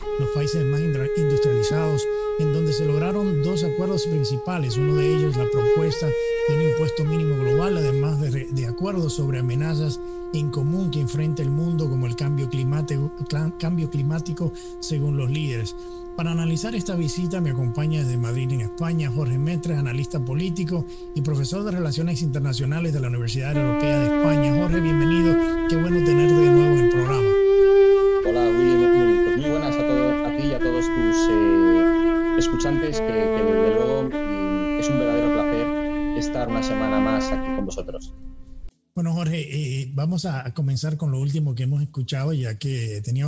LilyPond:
\new Staff \with { instrumentName = "viola" } { \time 4/4 \tempo 4 = 51 gis'1 | fis'8 gis'8 ais'4 gis'4 f'4~ | f'1~ | f'1~ |
f'1 | d'4 e'4 f'4 g'4 | f'4 d'4 e'2 | a4 d'2 c'4 | }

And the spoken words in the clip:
los países más industrializados en donde se lograron dos acuerdos principales. Uno de ellos, la propuesta de un impuesto mínimo global, además de, de acuerdos sobre amenazas en común que enfrenta el mundo, como el cambio climático, cambio climático según los líderes. Para analizar esta visita me acompaña desde Madrid, en España, Jorge Metres, analista político y profesor de Relaciones Internacionales de la Universidad Europea de España. Jorge, bienvenido. Qué bueno tenerte de nuevo en el programa. Hola, Willy. Pues muy buenas a, a ti y a todos tus eh, escuchantes, que, desde luego es un verdadero placer estar una semana más aquí con vosotros. Bueno, Jorge, eh, vamos a comenzar con lo último que hemos escuchado, ya que tenía